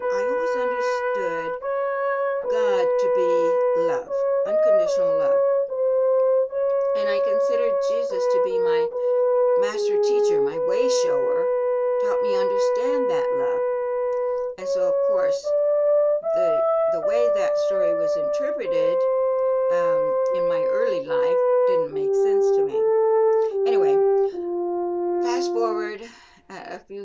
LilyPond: \new Staff \with { instrumentName = "horn" } { \time 4/4 \tempo 4 = 74 b'2 cis''4 b'4~ | b'4 cis''8 dis''8 cis''4 c''4 | cis''2 b'8 ais'8 b'4 | gis'4 b'2.~ |
b'2 cis''4 d''4 | e''4 d''2 c''4~ | c''2 b'4 g'4 | a'4 g'4 f'2 | }